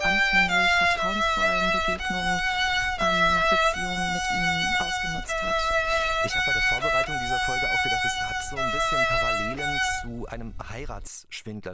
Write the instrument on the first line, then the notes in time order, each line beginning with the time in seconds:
violin
0.00 G5
0.48 F5
0.97 E5
1.99 F#5
2.98 E5
3.73 F#5
5.28 E5
6.29 F#5
6.81 E5
7.06 F#5
8.56 E5
9.57 F#5